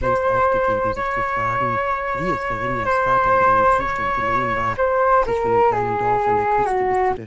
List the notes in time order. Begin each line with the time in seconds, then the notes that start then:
0.01 C5
0.95 C#5
2.85 C5
3.79 C#5
4.77 C5
5.26 A#4
5.71 G#4
6.65 F#4